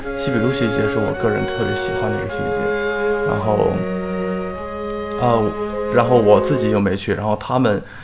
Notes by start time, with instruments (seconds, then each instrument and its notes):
0.00 cello C#4, viola G#4, horn C#5, oboe F5
1.12 cello A#3, viola F#4, oboe F#5
2.27 cello G#3, viola G#4, oboe F5
3.40 cello F#3, viola A#4, oboe D#5
4.54 cello G#3, viola G#4
5.68 horn C5
6.23 viola F#4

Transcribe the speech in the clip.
西比乌戏剧节是我个人特别喜欢的一个戏剧节，然后，呃，然后我自己又没去，然后他们